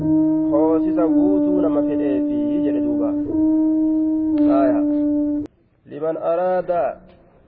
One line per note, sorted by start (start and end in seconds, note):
0.00 1.07 D#4
1.07 3.25 D4
3.29 4.32 D#4
4.32 5.41 D4